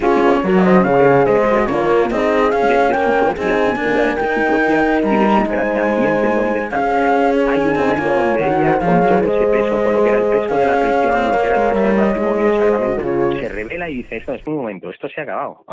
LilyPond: <<
  \new Staff \with { instrumentName = "flute" } { \time 4/4 \tempo 4 = 143 cis''4. dis''8 f''4 dis''4 | cis''4 dis''4 f''4 g''4 | gis''2 g''2 | ais''4 gis''2. |
f''4. cis''8 gis''2 | fis''4 f''4 dis''2~ | dis''4 f''2. | e''8 dis''2~ dis''8 cis''4 | }
  \new Staff \with { instrumentName = "horn" } { \time 4/4 gis'4 ais'8 c''8 cis''4 c''4 | ais'4 gis'2 ais'4 | gis'4 ais'2.~ | ais'4 c''2. |
gis'2. cis''4~ | cis''8 c''8 cis''4 c''2~ | c''4 cis''2.~ | cis''2 c''4 gis'4 | }
  \new Staff \with { instrumentName = "horn" } { \time 4/4 f'4 fis'4 gis'4. fis'8 | f'4 dis'4 cis'2 | dis'4 ais4 dis'2~ | dis'1 |
cis'2~ cis'8 dis'8 f'4 | fis'4 gis'2.~ | gis'2. ais'4~ | ais'4 gis'4. fis'8 f'4 | }
  \new Staff \with { instrumentName = "cello" } { \time 4/4 cis'4 fis4 cis4 gis4 | ais4 c'4 cis'4 ais4 | c'4 d'4 dis'2 | g4 gis2. |
cis'2~ cis'8 c'8 ais4 | dis4 f8 fis8 gis2~ | gis4 cis'4. c'8 ais8 gis8 | g4 gis2 cis4 | }
>>